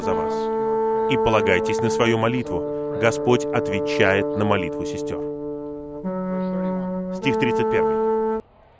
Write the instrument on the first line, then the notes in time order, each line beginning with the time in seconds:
bassoon
0.00 A3
2.43 D3
6.02 F#3
7.21 A3